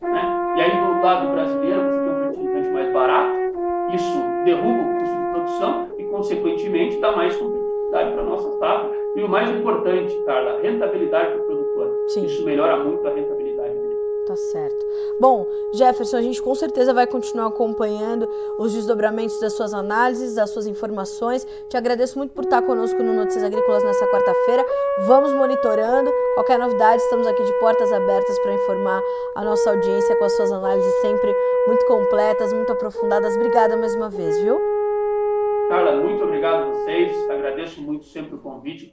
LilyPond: \new Staff \with { instrumentName = "horn" } { \time 4/4 \tempo 4 = 51 f'4 cis'4 fis'4 f'4~ | f'4 gis'2.~ | gis'1~ | gis'1~ |
gis'2. fis'4 | b'4 cis''4 b'2~ | b'4 ais'4 b'2 | ais'4 gis'2. | }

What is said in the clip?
Né? E aí, do lado brasileiro, você tem um fertilizante mais barato, isso derruba o custo de produção e, consequentemente, dá mais competitividade para a nossa safra. E o mais importante, Carla, a rentabilidade do produtor. Sim. Isso melhora muito a rentabilidade dele. Tá certo. Bom, Jefferson, a gente com certeza vai continuar acompanhando os desdobramentos das suas análises, das suas informações. Te agradeço muito por estar conosco no Notícias Agrícolas nessa quarta-feira. Vamos monitorando. Qualquer novidade, estamos aqui de portas abertas para informar a nossa audiência com as suas análises sempre muito completas, muito aprofundadas. Obrigada mais uma vez, viu? Carla, muito obrigado a vocês. Agradeço muito sempre o convite.